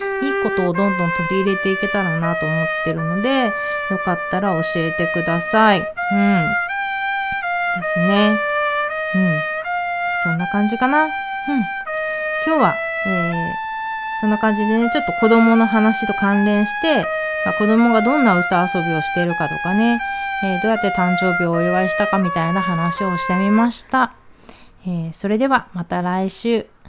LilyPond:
\new Staff \with { instrumentName = "trumpet" } { \time 4/4 \tempo 4 = 81 g'4 c''4 d''4 dis''4 | d''2 dis''2 | f''4 g''4 f''8 dis''8 d''4 | dis''4 f''4 g''2 |
dis''4 e''4 a''2 | f''4 g''4 gis''4 dis''4 | f''4 g''4 gis''4 g''4 | f''4 dis''4 cis''4 c''4 | }